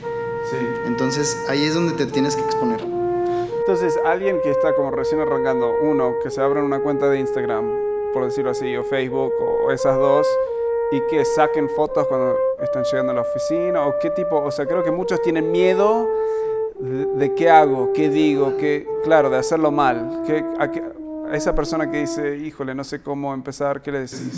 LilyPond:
\new Staff \with { instrumentName = "horn" } { \time 4/4 \tempo 4 = 86 ais'2. a'4 | f'4 ais'4 c''4 ais'4~ | ais'4 gis'2.~ | gis'4 ais'4 c''4 ais'4~ |
ais'4 c''4 d''2~ | d''4 c''8 ais'8 a'2 | g'2. a'4 | e'2 dis'4 e'4 | }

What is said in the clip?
Sí. Entonces, ahí es donde te tienes que exponer. Entonces, alguien que está como recién arrancando, uno, que se abra una cuenta de Instagram, por decirlo así, o Facebook, o esas dos, y que saquen fotos cuando están llegando a la oficina o qué tipo, o sea, creo que muchos tienen miedo de, qué hago, qué digo, qué, claro, de hacerlo mal. Que, a, esa persona que dice, híjole, no sé cómo empezar, ¿qué le decís?